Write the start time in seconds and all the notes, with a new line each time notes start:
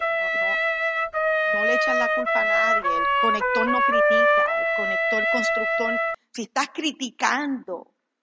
0.00 E5
1.13 D#5
2.25 E5
2.82 C#5
3.40 B4
3.67 C#5
3.91 D5
4.47 E5